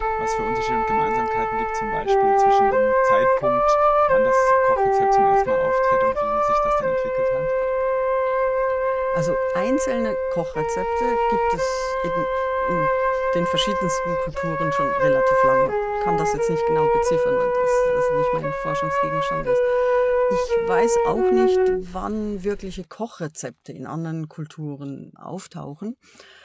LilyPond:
\new Staff \with { instrumentName = "flute" } { \time 4/4 \tempo 4 = 88 a'2. g'4 | c''4 d''4 c''4 g'4 | c''4 d''4 c''2~ | c''2.~ c''8 ais'8~ |
ais'4 c''2.~ | c''4 cis''4 c''4 gis'4 | ais'4 b'2 cis''4~ | cis''8 b'4. ais'4 fis'4 | }